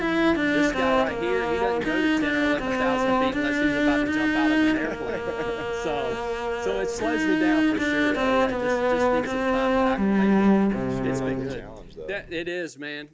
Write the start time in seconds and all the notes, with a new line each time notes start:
0.00 E4
0.35 D4
0.73 C4
1.07 A#3
1.85 D#4
2.21 D4
2.59 C4
3.32 D4
4.06 D#4
4.76 A#3
7.01 D#4
7.78 D4
8.15 C4
8.49 B3
9.26 C4
9.97 G3
10.73 C3